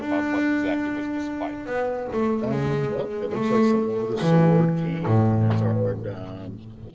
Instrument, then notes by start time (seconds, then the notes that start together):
double bass
0.00 D4
1.66 B3
2.12 A3
2.51 G#3
3.35 A3
4.21 E3
5.06 A2